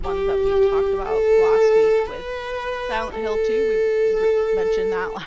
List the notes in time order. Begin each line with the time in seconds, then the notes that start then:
0.03 G4
1.05 A4
2.06 B4
3.11 A4